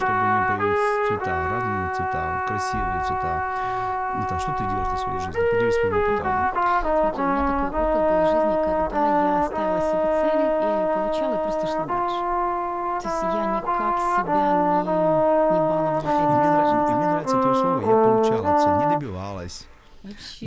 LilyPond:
\new Staff \with { instrumentName = "trombone" } { \time 4/4 \tempo 4 = 101 fis'4 gis'4 fis'2~ | fis'1~ | fis'4 ais'4 gis'8 fis'8 f'8 dis'8 | cis'4 dis'2 d'4 |
dis'1 | f'2 e'4 f'4 | d'4 dis'2 d'4~ | d'4 c'4 a4 d'4 | }